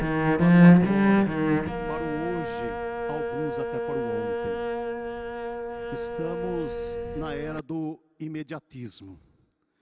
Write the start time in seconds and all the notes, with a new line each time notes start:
0.00 D#3
0.39 F3
0.85 G3
1.26 D#3
1.66 A#3